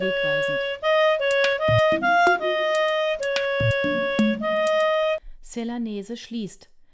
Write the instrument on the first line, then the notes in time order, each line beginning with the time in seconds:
clarinet
0.00 C#5
0.82 D#5
1.19 C#5
1.59 D#5
2.01 F5
2.39 D#5
3.19 C#5
4.40 D#5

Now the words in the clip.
wegweisend. Celanese schließt.